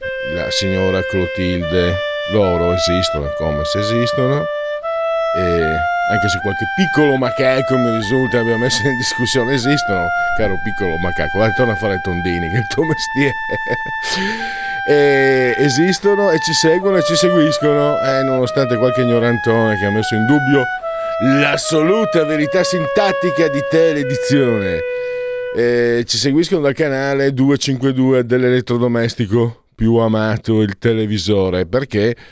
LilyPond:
\new Staff \with { instrumentName = "clarinet" } { \time 4/4 \tempo 4 = 75 c''2 d''4 e''4 | d''2 e''4 f''4 | g''4 e''4 a''2 | f''4 g''2. |
a''2 g''2 | a''4 d''4 e''4 dis''4 | gis''4 fis''4 e''4 dis''4 | cis''2 b'2 | }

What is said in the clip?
la signora Clotilde. Loro esistono come se esistono. E anche se qualche piccolo macaco mi risulta abbia messo in discussione, esistono, caro piccolo macaco, vai torna a fare tondini, che è il tuo mestiere. e esistono e ci seguono e ci seguiscono, eh, nonostante qualche ignorantone che ha messo in dubbio l'assoluta verità sintattica di teledizione. Eh, ci seguiscono dal canale 252 dell'elettrodomestico più amato, il televisore, perché